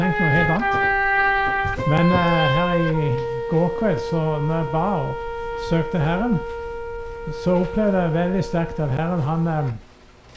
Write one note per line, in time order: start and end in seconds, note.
0.00 0.59 G#4
0.59 1.77 G4
1.77 2.93 C5
2.93 9.69 A#4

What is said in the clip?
tenkt noe helt annet. Men uh, her i går kveld, så når jeg ba og søkte Herren, så opplevde jeg veldig sterkt at Herren han eh,